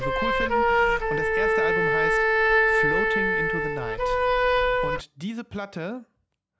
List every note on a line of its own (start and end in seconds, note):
0.00 0.50 C5
0.50 1.00 A#4
1.00 3.98 A4
3.98 4.98 B4